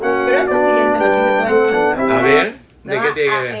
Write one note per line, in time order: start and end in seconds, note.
0.00 0.50 A#3
0.00 0.50 C#4
0.00 0.96 F#4
0.00 0.47 F#5
0.47 0.98 B3
0.47 1.47 D4
0.47 0.96 D5
0.96 1.48 G3
0.96 1.45 B4
0.96 1.46 G5
1.46 1.72 A3
1.46 1.71 C4
1.46 1.96 A4
1.46 1.95 F#5
1.71 1.95 B3
1.71 1.96 D4
1.95 2.44 C4
1.95 2.20 E4
1.95 2.21 G4
1.95 2.44 E5
2.20 2.44 F#4
2.20 2.44 A4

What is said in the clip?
Pero esta siguiente noticia te va a encantar. A ¿sabes? ver, Me ¿de va qué tiene a que ver?